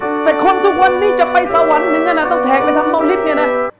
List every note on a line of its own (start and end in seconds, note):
0.00 0.75 D4
0.00 1.44 F#4
0.00 0.73 A4
0.00 1.48 D5
0.74 1.50 B3
0.74 1.47 B4
1.44 2.18 G4
1.44 2.21 C#5
1.44 2.23 E5
1.52 2.21 A#3
2.21 2.58 B3
2.21 2.97 F#4
2.21 2.98 B4
2.21 2.97 D5
2.60 2.97 D4
2.97 3.33 C#4
2.97 3.70 G4
2.97 3.35 A#4
2.97 3.70 E5
3.33 3.70 B3
3.33 3.70 B4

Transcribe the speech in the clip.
แต่คนทุกวันนี้จะไปสวรรค์ถึงขนาดต้องแทกไปทำเมาลิดเนี่ยนะ